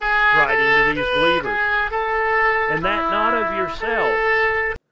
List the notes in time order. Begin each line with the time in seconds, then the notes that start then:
0.00 G#4
0.47 A4
0.95 B4
1.43 G#4
1.90 A4
2.81 E4
3.80 A4